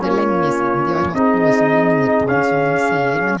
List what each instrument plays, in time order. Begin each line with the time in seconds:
0.00 tuba A#3, trombone C#4, horn F4, trumpet C#5
1.13 tuba C4, trombone D#4, horn G#4, trumpet D#5
2.27 trombone C#4, tuba C#4, trumpet F5